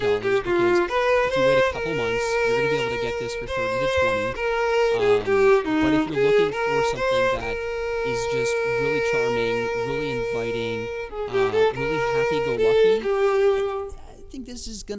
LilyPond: \new Staff \with { instrumentName = "violin" } { \time 4/4 \tempo 4 = 138 gis'8 g'8 f'4 b'4 c''4 | ais'1 | c''2 ais'4. gis'8 | g'4 dis'4 gis'4 ais'4 |
c''4 ais'2.~ | ais'1~ | ais'4. gis'8 g'8 a'8 ais'4~ | ais'4 a'4 g'2 | }